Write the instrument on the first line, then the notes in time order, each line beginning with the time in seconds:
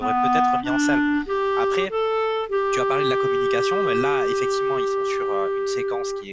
clarinet
0.01 B3
0.62 D4
1.26 G4
1.89 A4
2.49 G4